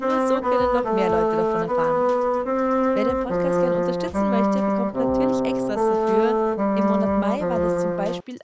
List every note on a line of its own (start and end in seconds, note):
0.00 0.41 C4
0.42 0.83 B3
0.84 1.66 A3
1.66 2.44 B3
2.44 3.27 C4
3.28 4.10 F3
4.13 4.92 G3
4.92 5.74 C3
5.74 6.56 A3
6.56 7.38 G3
7.39 8.20 F3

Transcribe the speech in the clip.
nur so können noch mehr Leute davon erfahren. Wer den Podcast gern unterstützen möchte, bekommt natürlich Extras dafür. Im Monat Mai war das zum Beispiel